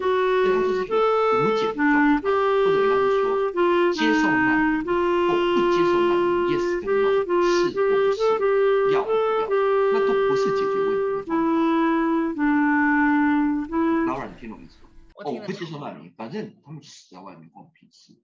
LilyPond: \new Staff \with { instrumentName = "clarinet" } { \time 4/4 \tempo 4 = 136 fis'2 a'2 | d'4 g'2. | f'4 dis'2 f'4~ | f'2.~ f'8 g'8~ |
g'8 f'4 g'4 a'8 g'4~ | g'8 a'4 g'2~ g'8~ | g'4. e'2~ e'8 | d'2. e'4 | }